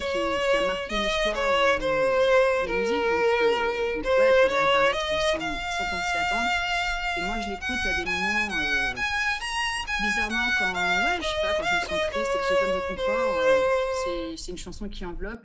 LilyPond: \new Staff \with { instrumentName = "violin" } { \time 4/4 \tempo 4 = 134 cis''2 dis''4 cis''4 | c''2 ais'2~ | ais'4 c''4 cis''4 dis''4 | f''1~ |
f''4 fis''4 gis''4 fis''4 | gis''4 ais''4 gis''4 fis''4 | f''4 dis''4 f''8 dis''8 cis''4~ | cis''4 c''2. | }